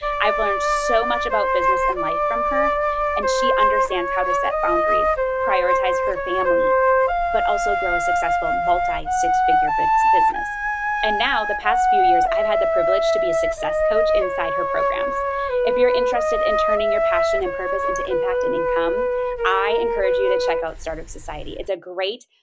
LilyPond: \new Staff \with { instrumentName = "flute" } { \time 4/4 \tempo 4 = 93 d''2 c''4 d''4~ | d''4 c''4 cis''4 dis''4 | c''4. cis''8 c''4 f''4~ | f''2 fis''4 a''4 |
gis''2 fis''4 e''4~ | e''4 dis''4 cis''2 | b'4 dis''4 e''4 cis''4 | b'2 ais'4 b'4 | }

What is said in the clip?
I've learned so much about business and life from her, and she understands how to set boundaries, prioritize her family, but also grow a successful multi six figure business. And now, the past few years, I've had the privilege to be a success coach inside her programs. If you're interested in turning your passion and purpose into impact and income, I encourage you to check out Startup Society. It's a great